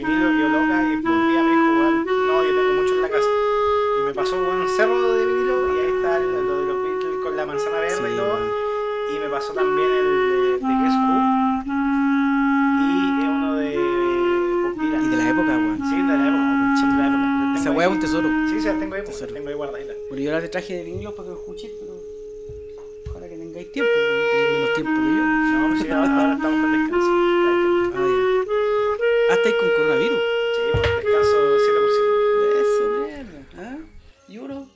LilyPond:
\new Staff \with { instrumentName = "clarinet" } { \time 4/4 \tempo 4 = 58 dis'4 e'4 fis'4 gis'4 | fis'2.~ fis'16 gis'8.~ | gis'4~ gis'16 fis'4 c'4 cis'8.~ | cis'4~ cis'16 f'4 dis'4 cis'8.~ |
cis'4~ cis'16 dis'4 gis'4.~ gis'16~ | gis'2. ais'4 | dis'4 cis'8 dis'8 f'4 fis'8 gis'8 | ais'2 gis'2 | }